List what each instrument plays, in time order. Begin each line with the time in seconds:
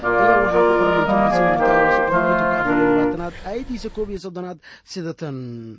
0.00 bassoon A#2, clarinet A#3, oboe F4, flute D5
0.51 bassoon A#3, clarinet F4, oboe A#4
0.79 bassoon G#3
1.05 bassoon G3, clarinet A#3, flute D#5
1.30 bassoon F3, oboe G#4, flute D5
1.57 bassoon D#3, oboe G4, flute C5
2.10 bassoon F3, clarinet A3, oboe F4
2.62 bassoon A#2, clarinet D4, flute A#4